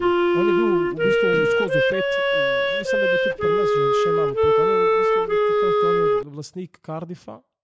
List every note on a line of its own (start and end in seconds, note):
0.00 0.96 F4
0.96 1.68 A#4
1.68 1.92 C5
1.92 2.85 C#5
2.85 3.33 C5
3.38 4.34 G#4
4.34 5.27 A4
5.27 6.23 G#4